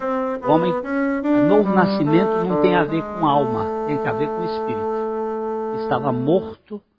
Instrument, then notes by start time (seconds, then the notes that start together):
bassoon
0.00 C4
0.41 B3
0.82 C#4
1.22 D4
1.63 G3
2.04 A3
2.47 D3
2.87 G#3
3.26 A3